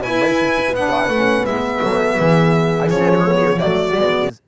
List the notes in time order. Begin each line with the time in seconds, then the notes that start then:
0.00 E4 B4 G#5
0.73 B3 D4 F#5
1.08 A3 C#4
1.44 G#3 B3 E5
1.80 F#3 A4
2.17 E3 G#4
2.89 F3 C#4 C#5
3.24 B3
3.58 F#3 A3 F#4 D5
3.96 G#3 B3